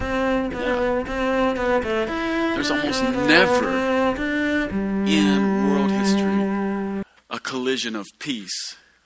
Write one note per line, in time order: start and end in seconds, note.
0.00 0.50 C4
0.53 1.06 B3
1.06 1.56 C4
1.56 1.82 B3
1.83 2.07 A3
2.07 2.59 E4
2.61 2.87 D4
2.89 3.14 C4
3.14 3.63 B3
3.63 4.15 C4
4.16 4.69 D4
4.70 7.03 G3